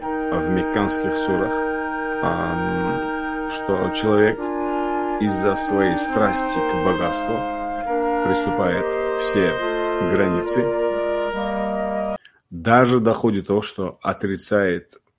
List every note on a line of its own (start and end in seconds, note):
0.00 3.48 D#3
0.00 4.35 D#4
0.00 6.10 A#4
0.00 4.35 G5
3.48 4.35 D#4
4.35 5.22 D4
4.35 5.23 F4
4.35 5.22 G#5
5.22 7.84 D#4
5.22 5.66 D#4
5.22 6.96 G5
5.66 6.07 D4
6.07 6.50 C4
6.07 7.84 C5
6.53 6.96 A#3
6.96 7.83 G#3
6.96 8.70 F5
7.85 9.60 A#3
7.85 8.73 D4
7.85 8.71 A#4
8.70 9.58 G4
8.70 10.44 C5
8.70 10.44 D#5
9.58 10.47 A3
9.58 11.32 F4
10.44 10.90 A#3
10.44 12.16 A#4
10.44 11.32 D5
10.90 11.32 G#3
11.32 12.16 G3
11.32 12.16 A#3
11.32 12.16 D#5